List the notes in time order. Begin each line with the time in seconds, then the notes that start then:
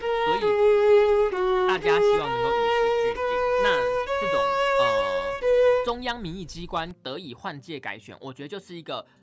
0.00 A#4
0.41 G#4
1.31 F#4
1.82 G#4
2.23 A#4
3.15 B4
4.06 C#5
5.41 B4